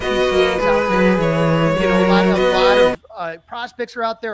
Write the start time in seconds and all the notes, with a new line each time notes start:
0.00 B3 F#4 B4 D#5
0.29 A#3
0.59 G#3 G#4 B4
0.89 F#3
1.17 E3 C#5
1.75 F#3 F#4 A#4
2.34 B3 B4 D#5